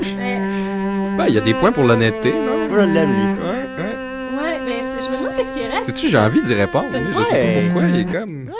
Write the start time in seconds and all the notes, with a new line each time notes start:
0.00 G3
1.34 C4
1.69 B3
2.03 A3
2.69 G3
3.36 C4
6.08 F4
7.40 F3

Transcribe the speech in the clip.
Ouais, Ben, il y a des points pour l'honnêteté, non? Moi, je l'aime, lui. Ouais, ouais. ouais, mais je me demande qu'est-ce qui reste. Sais-tu, j'ai envie d'y répondre. lui, Je sais pas Ouais. pourquoi, il est comme.